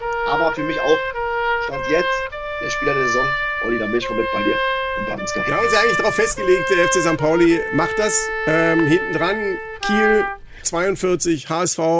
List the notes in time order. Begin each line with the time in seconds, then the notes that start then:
0.00 A#4
0.56 C5
1.14 A#4
1.72 C5
2.31 D5
4.01 C5
5.17 D5
6.36 C5
7.18 A#4
7.49 A4
9.81 G4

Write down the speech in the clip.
Aber für mich auch, Stand jetzt, der Spieler der Saison. Olli, da bin ich komplett bei dir. Und bei uns Wir haben uns ja eigentlich darauf festgelegt, der FC St. Pauli macht das. Ähm, hinten dran, Kiel 42, HSV